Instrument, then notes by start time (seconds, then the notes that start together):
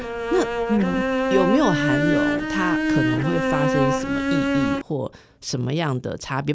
cello
0.00 A#3
0.81 C4
1.60 D4
2.39 D#4
3.22 C4
4.01 C#4